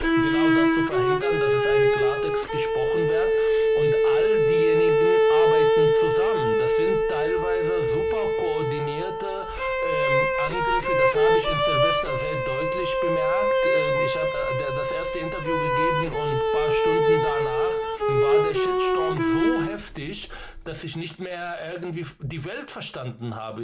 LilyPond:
\new Staff \with { instrumentName = "violin" } { \time 4/4 \tempo 4 = 97 e'4. fis'8 gis'2 | a'1~ | a'1~ | a'2.~ a'8 c''8~ |
c''4 ais'8 c''8 a'8 d''4 c''8~ | c''1~ | c''4 b'4 a'2~ | a'4 gis'4 fis'4 e'4 | }